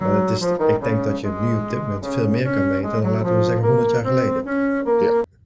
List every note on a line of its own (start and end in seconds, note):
0.00 0.40 F#3
0.40 0.58 F3
0.58 0.78 D#3
0.80 1.20 C#3
1.23 2.00 G#3
2.00 2.41 C#3
2.43 2.82 C#4
2.82 3.02 G#3
3.02 3.23 F#3
3.23 3.61 F3
3.61 4.02 A#3
4.03 4.43 C4
4.44 4.84 C#4
4.84 5.24 A#3